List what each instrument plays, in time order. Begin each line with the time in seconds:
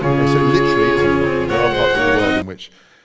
0.00 double bass C#3, viola F4, violin G#4, oboe C#5
1.01 double bass C#4
1.24 double bass C4
1.47 double bass A#3, violin C#5, oboe F#5
1.70 double bass G#3, violin C5
1.95 double bass A#3, viola D#4, violin C#5
2.18 double bass C4, violin D#5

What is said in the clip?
And so it literally is a monopoly. There are parts of the world in which